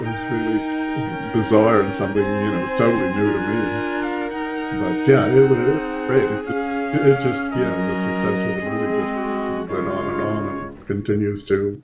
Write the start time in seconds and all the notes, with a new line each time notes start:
0.00 D#4 A#4 G5
1.10 C#4
2.15 C4 C5 G#5
3.23 D4 F4 A#4
4.02 F5
4.30 D#4 F#5
5.39 C4 G#4
6.44 C#4 F5
7.50 F#3 A#4 D#5
8.60 G#3 C4 G#4
9.15 F#4
9.65 C#3 G#3 F4 C#5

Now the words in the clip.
was really bizarre and something, you know, totally new to me. But yeah, it, it was great. It just it just you know the success of the movie just went on and on and continues to